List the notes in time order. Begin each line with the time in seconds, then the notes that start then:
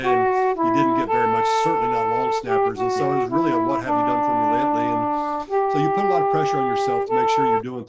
0.02 F#4
0.54 E4
1.06 A4
2.44 G4
2.74 F#4
3.27 E4
3.83 D4
5.47 G4
7.07 A4